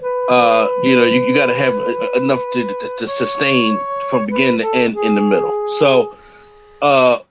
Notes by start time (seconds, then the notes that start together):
0.00 B4
3.05 C#5
4.29 B4
4.59 A4
4.92 G#4